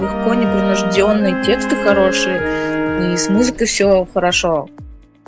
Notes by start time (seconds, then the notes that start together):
0.00 G3 A#3 A#4 D#5
1.18 G#3 C4 G#4 C5
1.78 C#4
2.36 D#3 D#4 A#4